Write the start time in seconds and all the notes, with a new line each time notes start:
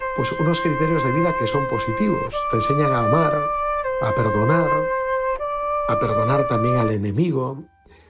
0.00 C5
2.32 D5
3.83 C5
5.38 D5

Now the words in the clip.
pues unos criterios de vida que son positivos, te enseñan a amar, a perdonar, a perdonar también al enemigo,